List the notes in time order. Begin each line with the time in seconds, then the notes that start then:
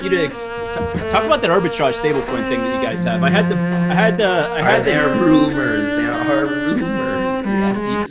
0.00 C#4
0.31 A#3
1.00 A3
1.31 A#3
2.27 C4
2.91 F3
4.21 A#3
4.86 C4
5.52 D4
6.13 D#4
6.45 D4
6.80 C4
7.44 G3
7.74 G#3